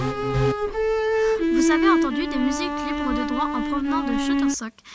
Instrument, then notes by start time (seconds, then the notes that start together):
viola
0.00 G#4
0.73 A4
1.39 E4
2.09 D4
3.84 C#4